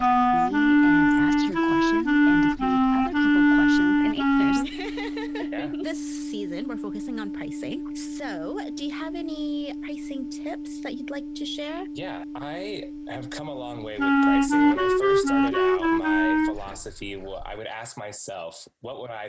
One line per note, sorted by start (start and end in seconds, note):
0.00 0.51 B3
0.51 1.52 D4
1.52 2.04 E4
2.04 2.55 D4
2.58 3.10 C4
3.12 4.15 D4
4.15 4.64 C#4
4.64 13.95 D4
13.97 14.48 C#4
14.48 14.74 D4
14.75 15.00 F#4
15.00 15.23 G4
15.23 15.49 C#4
15.51 15.77 F#4
15.79 16.00 E4
16.00 16.52 D#4